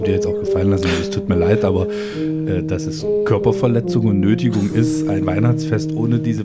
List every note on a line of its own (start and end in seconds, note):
0.00 0.43 G#3
0.43 1.28 G3
1.28 2.12 G#3
2.12 2.98 D#3
3.02 3.41 G#3
3.41 3.83 G3
3.83 4.68 F3
4.71 6.38 D#3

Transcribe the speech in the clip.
dir jetzt auch gefallen lassen, also es tut mir leid, aber äh, dass es Körperverletzung und Nötigung ist, ein Weihnachtsfest ohne diese